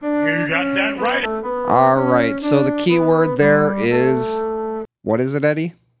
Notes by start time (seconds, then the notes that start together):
0.01 D4
0.48 C#4
0.97 B3
1.22 A3
1.42 B3
1.94 C#4
2.41 D4
2.88 B3
3.39 G3
3.89 A3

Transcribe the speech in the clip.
You got that right. All right. So the keyword there is what is it, Eddie?